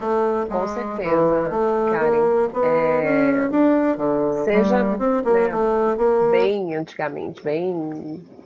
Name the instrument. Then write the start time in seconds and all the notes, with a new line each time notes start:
bassoon
0.00 A3
0.49 G#3
1.03 E3
1.50 A3
1.98 A#3
2.52 B3
3.02 C#4
3.50 D4
3.97 D3
4.52 G3
4.98 C4
5.24 A#3
5.51 A3
5.97 A#3